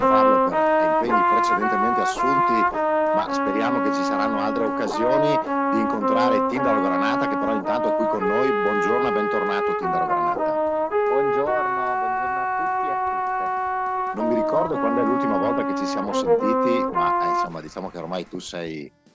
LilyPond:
\new Staff \with { instrumentName = "trombone" } { \time 4/4 \tempo 4 = 110 c'4 dis'4 f'4 fis'4 | f'4 dis'4 cis'2~ | cis'4 dis'4 cis'4 c'4 | cis'2 dis'4 gis'4~ |
gis'2 fis'8 f'8 dis'4 | gis'4 fis'2.~ | fis'2 dis'4 cis'4~ | cis'4. c'16 ais16 c'4 f'4 | }